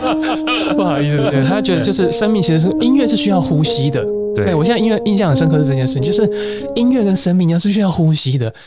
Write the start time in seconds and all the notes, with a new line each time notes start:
0.00 D#4
0.67 D4
1.31 C4
1.99 A#3
2.64 D#4
2.97 D4
3.29 C4
3.64 A#3
3.95 G#3
4.60 A#3
5.29 C4
5.97 G#3
6.60 C#4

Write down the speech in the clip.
不好意思，对，他觉得就是生命其实是音乐是需要呼吸的。对，对我现在音乐印象很深刻是这件事情，就是音乐跟生命要是需要呼吸的。